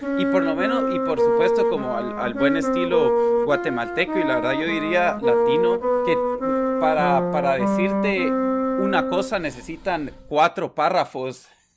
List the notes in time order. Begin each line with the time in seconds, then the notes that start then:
0.00 C#4
0.56 C4
1.15 A#3
1.74 G#3
2.33 C#4
2.61 C4
2.89 A#3
3.48 F4
4.06 D#4
4.66 G#3
5.21 A#3
5.80 B3
6.39 C4
6.97 F3
7.57 G3
8.15 C4